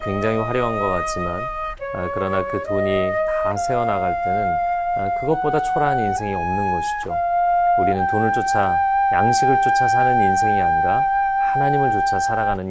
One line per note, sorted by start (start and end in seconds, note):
0.00 1.76 D#5
1.79 2.65 C#5
2.65 3.53 D#5
3.54 5.29 F5
5.29 6.17 F#5
6.17 7.05 G#5
7.08 7.93 F5
7.93 12.56 G5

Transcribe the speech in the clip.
굉장히 화려한 것 같지만 아, 그러나 그 돈이 다 새어나갈 때는 아, 그것보다 초라한 인생이 없는 것이죠. 우리는 돈을 쫓아 양식을 쫓아 사는 인생이 아니라 하나님을 쫓아 살아가는